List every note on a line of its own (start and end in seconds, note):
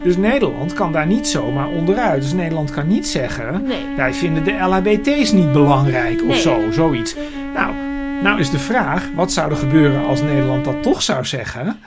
0.00 3.64 D4
3.64 5.10 C#4
5.12 5.84 D4
5.84 7.12 E4
7.14 7.31 D4
7.31 9.50 C#4
9.50 10.94 D4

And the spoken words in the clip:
Dus Nederland kan daar niet zomaar onderuit. Dus Nederland kan niet zeggen: Nee. wij vinden de LHBT's niet belangrijk of zo, zoiets. Nou, nou is de vraag, wat zou er gebeuren als Nederland dat toch zou zeggen?